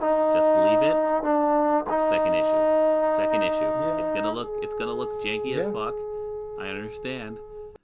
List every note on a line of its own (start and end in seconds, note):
0.00 1.22 D#4
1.22 1.84 D4
1.90 4.36 D#4
4.36 7.76 G#4